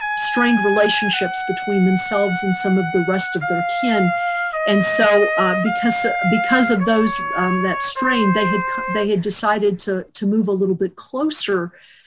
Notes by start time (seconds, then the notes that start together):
0.00 G#5
1.13 F#5
3.40 F5
4.52 D#5
5.65 F5
6.79 C#5
7.95 C5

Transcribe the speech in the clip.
strained relationships between themselves and some of the rest of their kin. And so, uh, because because of those um, that strain, they had they had decided to to move a little bit closer